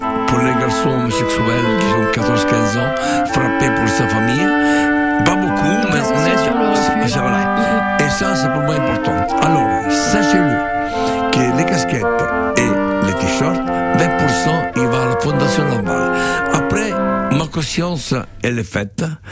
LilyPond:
<<
  \new Staff \with { instrumentName = "flute" } { \time 4/4 \tempo 4 = 110 a'2 b'4 c''4 | d''4 e''8 f''8 g''2 | fis''2 g''8. fis''16 e''4 | fis''4 d''2 e''4~ |
e''8 f''8 g''4 f''2~ | f''2 d''2 | e''4 f''2 cis''4 | c''8 ais'8 gis'4 ais'4 c''4 | }
  \new Staff \with { instrumentName = "oboe" } { \time 4/4 e'2 b'4. a'8 | g'2 a'2~ | a'2 b'4 c''4 | a'4 g'2. |
c''8 a'8 ais'8 a'2~ a'8 | c''4 a'4 f'4 ais'4~ | ais'4 a'2 f'4 | g'4 f'2 e'4 | }
  \new Staff \with { instrumentName = "clarinet" } { \time 4/4 c'2 e'2 | d'4 c'8 d'8 e'2 | d'2. c'4~ | c'4 b2 c'4 |
dis'4 e'4 d'2 | c'2 ais8 c'8 d'4 | c'2. ais4 | g4 c'4 cis'4 g4 | }
  \new Staff \with { instrumentName = "bassoon" } { \time 4/4 a,4 a4 gis4 a4 | b4 c'4 cis'2 | d'2 g4 a4 | d4 g2 c'4~ |
c'4 cis'4 d'2 | a4 f4 ais8 a8 g4 | c4 f2 ais4 | e4 f4 cis4 c4 | }
>>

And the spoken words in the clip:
pour les garçons homosexuels Mhm. qui ont 14-15 ans, frappés pour sa famille. Pas beaucoup, Donc, mais on Le voilà. ouais. Mhm. Et ça, c'est pour moi important. Alors, sachez-le, que les casquettes et les t-shirts, 20%, il va à la Fondation Lamballe. Après, ma conscience, elle est faite.